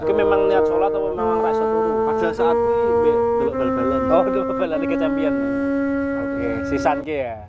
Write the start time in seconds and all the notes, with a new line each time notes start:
0.00 D#3
1.16 A3
2.36 A#3
3.50 C4
4.69 C#4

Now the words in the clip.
Ki memang niat sholat apa memang ra iso turu? pada saat kuwi mbek delok bal-balan. Oh, udah bala Liga Champion. Eh, Oke, sisan ki ya.